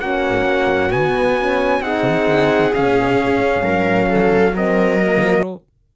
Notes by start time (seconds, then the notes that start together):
0.00 A#3 C#4 F#4 F#5
0.90 B3 G#5
1.39 C#4
1.80 C4 D#4 G#4 F#5
2.71 C#4 F5
3.62 F#3 A#4
4.09 A4
4.55 C4 A#4 D#5
5.02 A#3